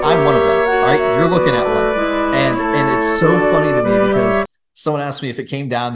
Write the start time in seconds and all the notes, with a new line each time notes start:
0.00 A#3 G4 C#5
0.07 E5
0.65 F#4 F#5
0.97 E5
1.30 B3 B4 D5
1.63 A3
1.94 G#3 E4
2.54 A3 A4 C#5
3.19 D3 F#4 D5
3.82 G3 G4 B4
4.13 C#5 E5